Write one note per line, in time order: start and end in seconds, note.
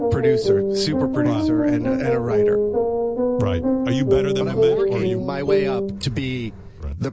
0.00 0.19 A#3
0.19 0.42 A3
0.43 0.89 G3
0.92 1.13 C4
1.13 1.35 D4
1.35 1.57 D#4
1.57 1.80 D4
1.83 2.04 C4
2.04 2.26 A#3
2.27 2.72 G#3
2.73 3.16 A#3
3.16 3.61 B3
3.63 4.06 C4
4.06 4.51 G3
4.55 4.76 A3
4.76 4.99 G3
5.00 5.45 F#3
5.46 5.91 G3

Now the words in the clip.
producer, super producer, and and a writer. Right. Are you better than But I'm Mamet, working or are you? my way up to be the